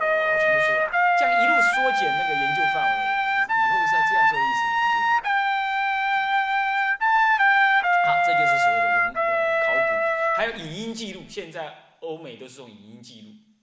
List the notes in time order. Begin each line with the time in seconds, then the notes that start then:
0.00 D#5
0.92 F5
1.72 G5
3.48 A5
4.33 A#5
5.23 G5
7.00 A5
7.38 G5
7.83 F5
9.14 E5